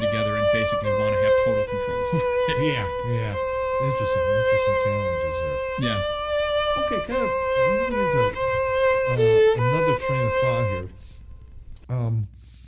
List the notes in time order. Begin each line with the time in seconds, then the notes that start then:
0.00 D5
0.83 C5
1.67 B4
3.31 C5
5.81 D5
7.10 C5
7.91 B4
8.34 C5
9.16 A4
9.58 B4
10.00 C5